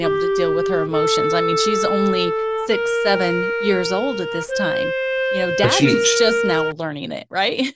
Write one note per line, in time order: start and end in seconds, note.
0.01 0.90 G4
0.90 2.69 A4
2.69 4.48 A#4
4.48 5.82 C5
5.82 6.72 A#4